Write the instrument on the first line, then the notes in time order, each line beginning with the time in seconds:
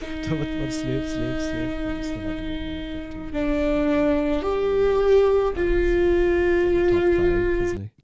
viola
0.01 D#4
3.32 D4
4.42 G4
5.56 F4